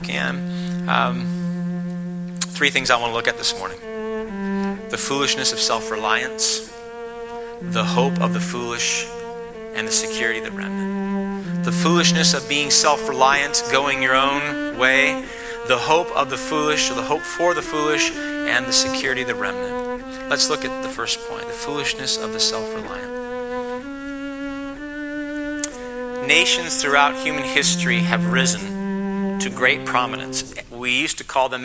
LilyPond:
\new Staff \with { instrumentName = "cello" } { \time 4/4 \tempo 4 = 63 f2. ais4 | a8 g8 a2 ais4 | f4 ais4 a4 g4 | f4 a4 ais8 c'8 d'8 c'8 |
ais4 c'4 f'8 e'8 d'8 c'8 | b4 c'4 ais4 a4 | b4 cis'4 d'4 b4 | c'4 f4 g4 c4 | }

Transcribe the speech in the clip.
can. Um, three things I want to look at this morning the foolishness of self reliance, the hope of the foolish, and the security of the remnant. The foolishness of being self reliant, going your own way, the hope of the foolish, or the hope for the foolish, and the security of the remnant. Let's look at the first point the foolishness of the self reliant. Nations throughout human history have risen to great prominence. We used to call them